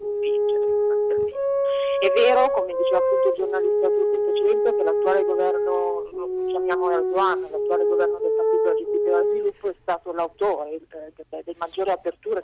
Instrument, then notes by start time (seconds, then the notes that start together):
horn
0.00 G#4
1.31 C#5
2.69 C5
3.38 G#4
6.12 F#4
7.50 G#4
8.18 A4
8.83 G#4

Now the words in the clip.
spingere sostanzialmente. È vero, come diceva appunto il giornalista turco in precedenza, che l'attuale governo, lo chiamiamo Erdogan, l'attuale governo del Partito e dello Sviluppo è stato l'autore eh, delle maggiori aperture